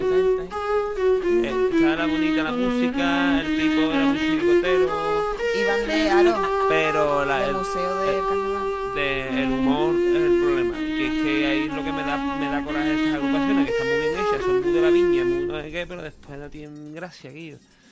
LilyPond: \new Staff \with { instrumentName = "viola" } { \time 4/4 \tempo 4 = 123 fis'4 gis'4 fis'8 f'8 fis'8 e'8 | dis'4 b4 cis'4 dis'4 | cis'8 dis'8 f'8 fis'8 gis'4 ais'4 | dis'8 f'8 g'4 gis'8 g'4.~ |
g'2. c'4 | f'2 dis'2 | cis'2 dis'4 cis'4 | ais'4 gis'8 fis'8 f'2 | }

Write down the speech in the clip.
Está bien, está bien. Eh, estaba la bonita la música, el tipo era muy chirigotero, Iban de Aro, pero la, del el- museo el- del carnaval. de el humor es el problema. Que es que ahí es lo que me da me da coraje de estas agrupaciones que están muy bien hechas son muy de la viña muy no sé qué pero después no tienen gracia aquí